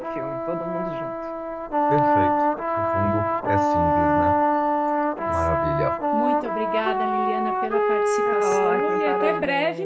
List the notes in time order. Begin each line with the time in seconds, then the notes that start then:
0.00 E4
1.71 D4
2.57 E4
3.45 D4
5.17 E4
6.00 D4
6.44 E4
6.85 F#4
7.70 G#4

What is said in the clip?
filme, todo mundo junto. Perfeito. No fundo, é simples, né? É Maravilha. Muito obrigada, Liliana, pela participação. Ótimo, e parabéns. até breve